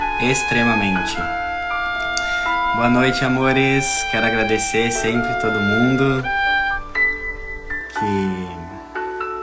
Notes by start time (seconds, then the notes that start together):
0.00 G#5
1.14 F5
3.40 G5
5.13 F5
6.23 G5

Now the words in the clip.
extremamente. Boa noite, amores. Quero agradecer sempre todo mundo que